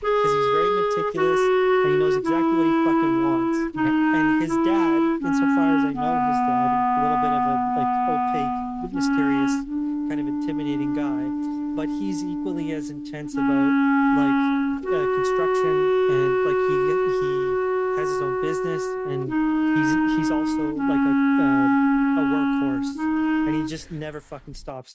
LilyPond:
\new Staff \with { instrumentName = "clarinet" } { \time 4/4 \tempo 4 = 81 gis'4. fis'4. e'4~ | e'4 dis'4 e'4 cis'4 | b1 | cis'4 d'2.~ |
d'2 cis'2 | fis'1~ | fis'2 dis'2 | cis'2. dis'4 | }